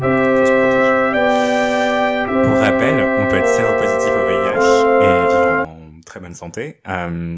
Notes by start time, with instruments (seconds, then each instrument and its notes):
0.00 tuba C4, trombone G4, horn C5, trumpet E5
1.12 tuba B3, horn D5, trumpet G5
2.27 tuba C4, horn C5, trumpet E5
3.39 tuba A#3
4.53 tuba A3, trombone C4, trumpet F5